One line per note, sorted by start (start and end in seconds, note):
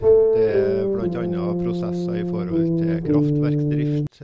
0.01 0.52 A3
0.52 1.01 G3
1.01 2.49 F3
2.49 3.00 E3
3.05 4.06 D3